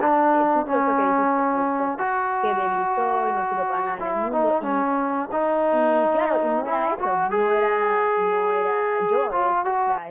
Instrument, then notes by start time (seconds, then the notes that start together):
trombone
0.00 D4
0.65 C#4
1.98 F#4
3.99 E4
4.32 D#4
4.62 C#4
5.32 D#4
6.65 E4
6.99 F#4
7.30 G#4
9.32 F4
9.65 F#4